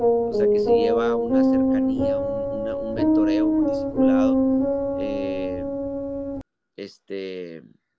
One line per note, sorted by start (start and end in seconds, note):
0.00 0.32 A#3
0.32 0.65 G#3
0.66 1.29 A#3
1.29 1.95 C4
1.98 2.97 C#4
2.97 3.61 D#4
3.61 3.94 C#4
3.96 4.59 C4
4.59 6.40 C#4